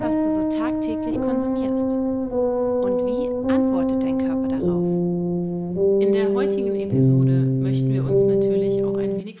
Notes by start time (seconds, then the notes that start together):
0.00 D#4
1.15 C4
2.31 B3
3.43 C4
4.62 F3
5.75 G3
6.91 C3
8.07 G3